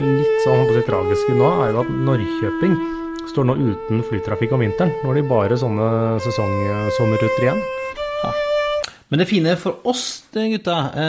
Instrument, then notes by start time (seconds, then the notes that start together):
violin
0.00 A4
0.87 G#4
1.80 E4
3.55 A4
6.18 C5
7.96 D5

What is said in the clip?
litt sånn på sitt tragiske nå, er jo at Norrköping står nå uten flytrafikk om vinteren. Nå har de bare sånne sesongsommerruter igjen. Ha. Men det fine for oss, gutta,